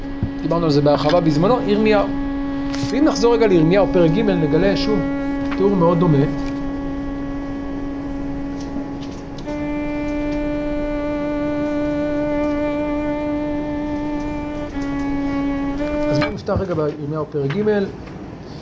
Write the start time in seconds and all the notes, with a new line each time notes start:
0.00 C#4
9.44 D4
14.72 C#4
15.77 D4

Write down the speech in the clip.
דיברנו על זה בהרחבה בזמנו, ירמיהו. ואם נחזור רגע לירמיהו פרק ג' נגלה שוב תיאור מאוד דומה. אז בואו נפתח רגע בירמיהו פרק ג',